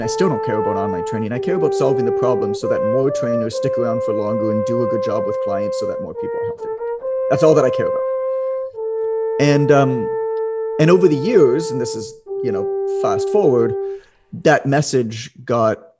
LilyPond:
\new Staff \with { instrumentName = "horn" } { \time 4/4 \tempo 4 = 137 a'2. g'4~ | g'2 c''4 d''4 | c''1~ | c''2 ais'4 a'8 ais'8 |
c''1 | a'1~ | a'1 | g'1 | }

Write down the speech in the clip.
I still don't care about online training. I care about solving the problem so that more trainers stick around for longer and do a good job with clients so that more people are healthier. That's all that I care about. And um, and over the years, and this is you know fast forward, that message got